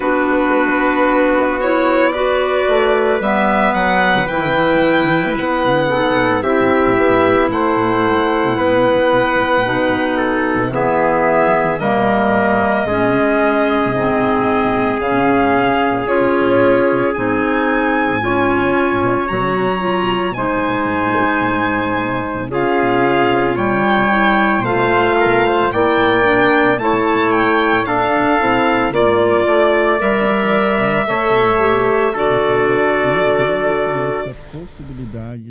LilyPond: <<
  \new Staff \with { instrumentName = "violin" } { \time 4/4 \tempo 4 = 56 b'4. cis''8 d''4 e''8 fis''8 | g''4 fis''4 e''4 fis''4~ | fis''2 e''4 dis''4~ | dis''2 f''4 cis''4 |
gis''2 ais''4 gis''4~ | gis''4 f''4 g''4 f''4 | g''4 a''8 g''8 f''4 d''4 | e''2 d''2 | }
  \new Staff \with { instrumentName = "trumpet" } { \time 4/4 fis'2 b'2~ | b'4. a'8 g'4 c''4 | b'4. a'8 gis'4 ais'4 | gis'1~ |
gis'4 cis''2 c''4~ | c''4 gis'4 cis''4 c''8 ais'16 c''16 | d''4 cis''4 a'4 d''4~ | d''4 cis''4 a'2 | }
  \new Staff \with { instrumentName = "clarinet" } { \time 4/4 d'4. e'8 fis'4 b4 | e'4. dis'8 e'2~ | e'4 dis'4 b4 ais4 | cis'4 c'4 cis'4 f'4 |
dis'4 f'4 fis'8 f'8 dis'4~ | dis'4 f'4. e'8 f'4 | e'8 d'8 e'4 d'8 e'8 f'4 | ais'4 a'8 g'8 fis'2 | }
  \new Staff \with { instrumentName = "bassoon" } { \time 4/4 b2~ b8 a8 g8 fis8 | e4 b4 c'8 b8 a4 | b4 b,4 e4 g4 | gis4 gis,4 cis4 cis'4 |
c'4 cis'4 fis4 gis4~ | gis4 cis'4 g4 a4 | ais4 a4 d'8 c'8 ais8 a8 | g4 a4 d2 | }
>>